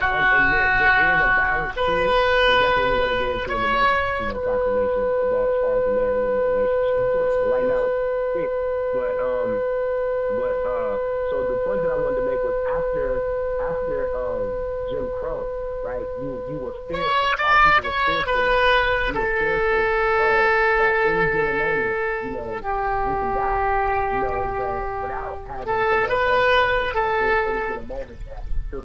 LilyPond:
\new Staff \with { instrumentName = "oboe" } { \time 4/4 \tempo 4 = 69 fis'2 b'2 | cis''4 b'2.~ | b'1~ | b'1~ |
b'2.~ b'8 cis''8 | d''8 cis''8 b'4 a'2~ | a'2 g'2~ | g'4. a'8 b'4 a'4 | }